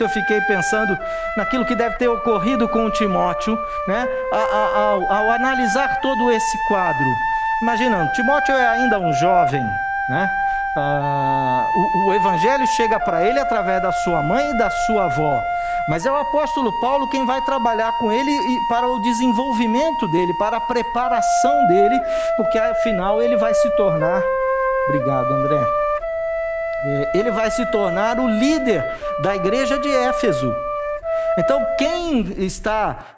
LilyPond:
\new Staff \with { instrumentName = "flute" } { \time 4/4 \tempo 4 = 60 g''4 e''4 d''2 | c''4 g''4 a''2 | g''4 f''8 g''4. a''4~ | a''4 f''2. |
ais''1~ | ais''4 f''4 e''4 d''4 | c''4 d''4 e''2~ | e''4 d''2 e''4 | }